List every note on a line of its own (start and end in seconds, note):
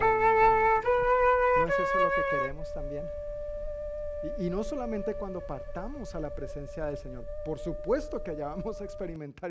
0.00 0.81 A4
0.83 1.67 B4
1.67 2.50 C#5
2.50 9.16 D5